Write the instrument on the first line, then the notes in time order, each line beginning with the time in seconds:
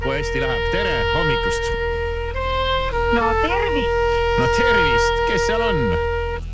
oboe
0.01 A#4
2.34 C5
2.92 A#4
3.20 A4
3.48 A#4